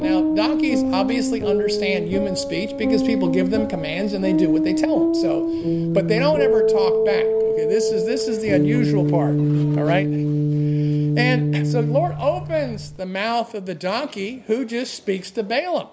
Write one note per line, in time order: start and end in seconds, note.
0.00 0.69 D#4
0.69 1.39 C4
1.40 2.10 G#3
2.11 2.81 C#4
2.81 3.52 C4
3.54 4.23 C#4
4.23 4.93 D#4
4.93 5.61 E4
5.61 6.31 E3
6.35 8.46 A3
8.47 12.00 D3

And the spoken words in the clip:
Now, donkeys obviously understand human speech because people give them commands and they do what they tell them. So, but they don't ever talk back. Okay, this is this is the unusual part. All right. And so the Lord opens the mouth of the donkey who just speaks to Balaam.